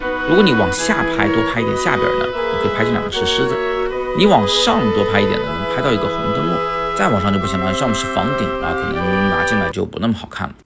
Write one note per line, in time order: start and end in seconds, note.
0.00 0.76 B3
0.00 0.77 D#4
0.00 0.77 F#4
0.00 1.17 B4
0.76 1.54 E3
0.76 1.54 E4
0.76 1.14 G#4
1.14 1.53 A#4
1.14 1.56 C#5
1.54 2.32 B3
1.54 2.31 F#4
1.54 3.12 B4
1.54 2.31 D#5
2.31 2.71 A#3
2.31 3.11 G#4
2.31 3.09 E5
2.71 3.10 G#3
3.11 3.91 A#3
3.11 4.28 F#4
3.11 3.89 C#5
3.11 3.49 F#5
3.49 3.88 E5
3.89 5.44 B3
3.89 7.40 B4
3.89 5.45 D#5
4.29 4.67 G#4
4.67 5.45 A4
5.44 7.39 E3
5.44 7.39 G#4
5.44 8.57 E5
7.39 8.95 C4
7.39 9.72 G4
7.39 8.94 C5
8.60 8.94 F5
8.94 9.72 B3
8.94 9.72 D5
8.94 9.72 G5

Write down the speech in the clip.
如果你往下拍，多拍一点下边呢，你可以拍进两个石狮子；你往上多拍一点呢，能拍到一个红灯笼。再往上就不行了，上面是房顶了，可能拿进来就不那么好看了。